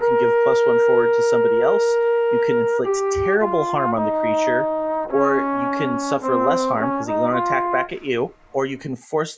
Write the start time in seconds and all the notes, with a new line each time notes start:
0.00 A#4
2.83 G4
3.40 F4
3.95 D#4
5.09 C#4
6.20 C4
6.78 C#4
7.07 D#4
7.32 F4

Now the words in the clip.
can give plus one forward to somebody else. You can inflict terrible harm on the creature, or you can suffer less harm because he's going to attack back at you, or you can force